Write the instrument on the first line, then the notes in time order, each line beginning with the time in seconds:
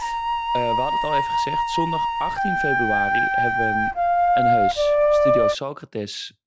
flute
0.00 A#5
2.35 G5
3.94 F5
4.75 D5